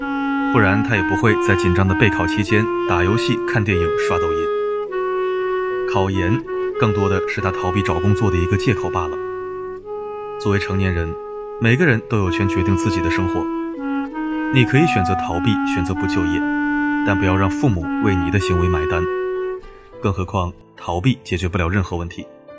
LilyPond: \new Staff \with { instrumentName = "clarinet" } { \time 4/4 \tempo 4 = 98 cis'4. dis'8 f'4 dis'4 | f'2 gis'2 | fis'2 e'8 fis'8 gis'4 | fis'1 |
gis'1 | e'2~ e'8 cis'8 dis'4 | b4 cis'4 d'2~ | d'4 cis'4 fis'2 | }